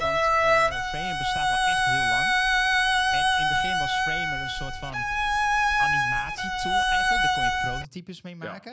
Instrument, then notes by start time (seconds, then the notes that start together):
violin
0.00 E5
0.71 F#5
4.93 G#5
6.37 F#5